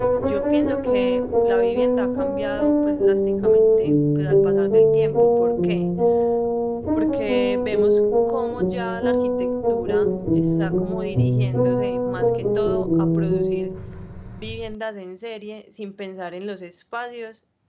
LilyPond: \new Staff \with { instrumentName = "tuba" } { \time 4/4 \tempo 4 = 140 b8 cis'8 d'8 cis'8 b4 ais4 | b4 cis'4 d'4 g4 | a4 d4 g4 a4 | ais4 f4 ais2 |
dis'8 cis'8 b4 gis4 ais4 | fis4 b4. ais8 gis8 fis8 | e4 fis4 b,4 b4~ | b8 ais8 gis8 fis8 e4 fis4 | }